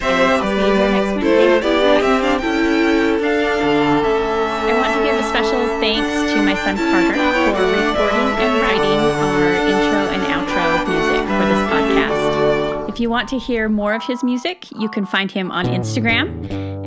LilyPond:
<<
  \new Staff \with { instrumentName = "violin" } { \time 4/4 \tempo 4 = 149 e''4 d''2 c''4 | d''4 e''8 f''8 g''2 | f''2 e''2~ | e''2~ e''8. fis''4~ fis''16~ |
fis''16 g''8 a''4 g''4 fis''4 e''16~ | e''4.~ e''16 fis''2~ fis''16~ | fis''2 g''4 fis''4 | e''2 d''2 | }
  \new Staff \with { instrumentName = "violin" } { \time 4/4 c''4 b'2 a'4 | g'2 a'2~ | a'1~ | a'1~ |
a'4.~ a'16 b'8 cis''8 d''4~ d''16~ | d''8. cis''4 d''4 a'4~ a'16~ | a'2 b'4 fis'4 | b'4 a'8 g'8 fis'2 | }
  \new Staff \with { instrumentName = "viola" } { \time 4/4 g'2. e'8 f'8 | e'8 d'8 c'8 d'8 e'2 | d'2 cis'2~ | cis'2~ cis'8. d'4~ d'16~ |
d'8. e'4 d'8 e'8 fis'8 d'8 b'16~ | b'8. a'2 d'4~ d'16~ | d'1~ | d'4 cis'4 a2 | }
  \new Staff \with { instrumentName = "cello" } { \time 4/4 c'4 g2 a4 | b4 c'4 cis'2 | d'4 d4 a2~ | a2~ a8. d'4~ d'16~ |
d'8. cis'4 b4 a4 gis16~ | gis8. a4 d2 d'16~ | d'4 cis'4 b4 a4 | g4 a4 d2 | }
>>